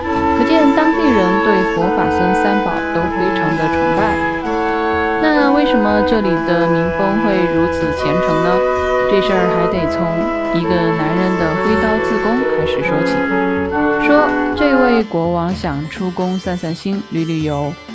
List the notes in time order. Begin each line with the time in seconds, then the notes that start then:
0.00 C#4 E4 A4 A5
0.90 A3 C#5
1.77 D#4 B4 F#5
2.67 G#3 E4 G#5
3.10 F#3 A4
3.56 E3 B4
3.97 G#4
4.40 A3 C#5 F#5
5.32 B3 D#4 B4
6.20 E3 E4 G#5
7.97 B3 F#4 D#5
9.31 A3
9.72 G#3 E4 E5
10.61 A3 A4 C#5
11.05 G#3
11.52 F#3 F#4
11.93 E3
12.37 D#3 B4
12.80 F3 C#4 G#4
13.28 F#3 A4
13.70 D3 D4 F#4
14.12 B2 G#4
14.56 C#3 C#4 F4
14.80 B3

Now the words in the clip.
可见当地人对佛法僧三宝都非常的崇拜。那为什么这里的民风会如此虔诚呢？这事儿还得从一个男人的挥刀自宫开始说起。说这位国王想出宫散散心、旅旅游，